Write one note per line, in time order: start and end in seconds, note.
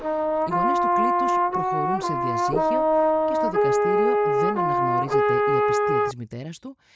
0.00 0.50 D#4
0.50 1.51 F4
1.51 2.02 F#4
2.02 2.53 F4
2.55 3.53 D#4
3.53 4.55 G#4
4.55 5.06 F4
5.10 6.11 G#4